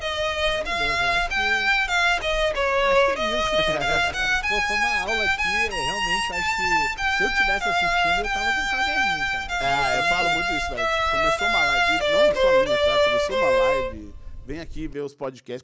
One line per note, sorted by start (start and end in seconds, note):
0.00 0.63 D#5
0.65 1.28 F5
1.30 1.88 G5
1.88 2.19 F5
2.21 2.53 D#5
2.55 3.16 C#5
3.16 3.79 D#5
3.80 4.12 F5
4.13 4.42 F#5
4.42 5.06 G#5
5.07 5.37 G5
5.37 5.69 G#5
5.70 6.32 A#5
6.32 6.95 A5
6.97 7.60 G5
7.60 8.23 F5
8.23 9.48 G5
9.48 10.74 F5
10.77 11.38 E5
11.38 12.00 F5
12.00 12.32 D5
12.34 12.65 C5
12.65 13.29 D5
13.30 13.93 C5